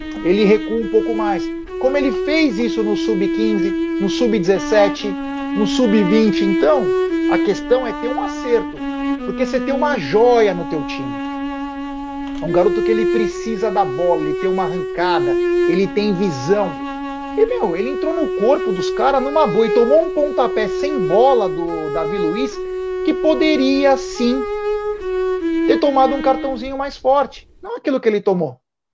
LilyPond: \new Staff \with { instrumentName = "viola" } { \time 4/4 \tempo 4 = 72 dis'4 e'4 fis'4 e'4~ | e'4. d'8 cis'4 d'8 e'8 | fis'8 e'8 d'4. cis'8 b4 | cis'2. f'4 |
fis'2 f'4 cis'4~ | cis'4 fis'2 gis'4 | fis'2 gis'4 fis'4~ | fis'4 gis'4 fis'8 e'8 dis'4 | }